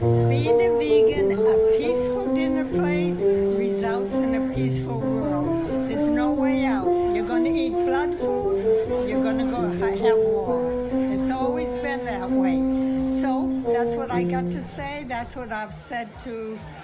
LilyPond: \new Staff \with { instrumentName = "tuba" } { \time 4/4 \tempo 4 = 132 ais,4 ais4 a8 g8 a4 | b4 c'4 f4 g4~ | g4 c'4 c4 c'8 d'8 | e'8 c'8 d'4 c'4 f'4 |
e'4 f'4 b8 g8 a8 b8 | c'4 f8 g8 a4 b4 | c'4 b2 c'4~ | c'2 ais4 f4 | }